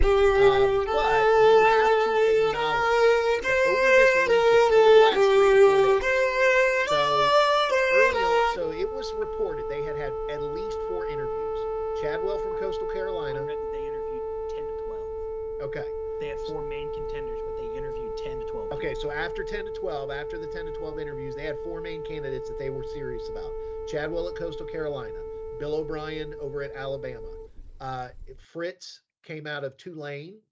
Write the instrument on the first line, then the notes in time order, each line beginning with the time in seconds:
violin
0.02 G4
0.86 A4
2.53 A#4
3.43 C5
4.27 A#4
4.69 A4
5.14 G4
6.01 C5
6.86 D5
7.70 C5
8.12 A#4
8.59 A4